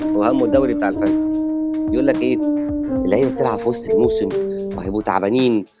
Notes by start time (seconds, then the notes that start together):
0.00 D#4
0.44 D4
0.95 D#4
2.39 D4
2.88 C4
3.36 A#3
3.86 A3
4.30 G3